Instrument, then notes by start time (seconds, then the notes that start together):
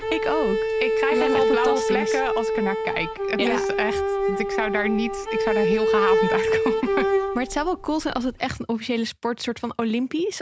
violin
0.00 A4
3.16 G4
5.25 A4
6.85 G4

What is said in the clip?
Ik ook. Ik krijg echt al blauwe plekken als ik er naar kijk. Het Ja. is echt, ik zou daar niet, ik zou daar heel gehavend uitkomen. Maar het zou wel cool zijn als het echt een officiële sport, soort van Olympisch